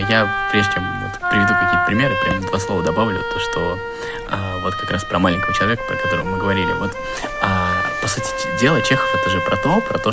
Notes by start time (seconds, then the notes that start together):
0.00 G4
1.20 F4
1.92 C5
2.41 A#4
4.29 D#5
5.26 D5
5.76 C5
6.24 A#4
6.93 C5
7.22 D5
8.17 C5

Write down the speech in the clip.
я, прежде чем вот, приведу какие-то примеры, прям два слова добавлю, то, что а, вот как раз про маленького человека, про которого мы говорили, вот, по сути дела, Чехов это же про то, про то,